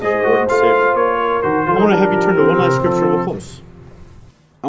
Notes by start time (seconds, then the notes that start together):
0.00 G#3 G#4 C5 D#5
0.23 F#4
0.48 A3 F4 F5
0.94 A#3 C#5
1.21 A#4
1.42 D#3 F#4 C5
1.66 F3 F4 A4
1.78 D#4
1.87 G3 D4 G4 A#4
2.11 F3
2.35 E3 C4
2.58 C3
2.82 F3 F4 A4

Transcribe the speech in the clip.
as your Lord and Savior. I want to have you turn to one last scripture and we'll close. I